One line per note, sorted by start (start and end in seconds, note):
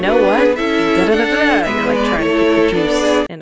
0.00 0.58 B3
0.00 0.55 D4
0.00 0.27 F#4
0.08 0.55 B4
0.31 0.57 G#4
0.55 1.13 C#4
0.55 1.11 E4
0.55 1.65 A4
0.55 1.09 E5
1.11 1.65 D4
1.11 1.66 D4
1.11 1.62 F#5
1.62 2.18 G#3
1.62 2.18 B3
1.62 2.19 B4
1.62 1.89 E5
1.95 2.19 D5
2.18 2.72 A3
2.18 2.72 E4
2.18 3.00 A4
2.18 2.73 C#5
2.73 3.26 B3
2.73 3.26 D4
2.73 3.26 D5
3.00 3.26 G#4